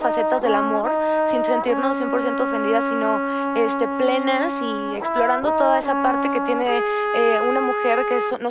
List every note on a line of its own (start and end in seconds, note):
0.00 0.42 D#4
0.43 0.83 C#4
0.83 1.66 D#4
1.66 5.00 C#4
5.01 5.42 E4
5.45 5.83 D#4
5.83 6.66 C#4
6.66 8.33 G#4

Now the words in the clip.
facetas del amor sin sentirnos 100% ofendidas, sino este, plenas y explorando toda esa parte que tiene eh, una mujer, que es no